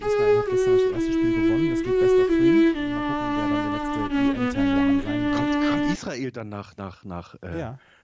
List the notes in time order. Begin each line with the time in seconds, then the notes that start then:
0.01 G#4
0.46 F#4
0.94 E4
1.84 F#4
2.28 E4
2.74 D4
4.10 C#4
4.36 B3
4.54 C#4
5.06 D4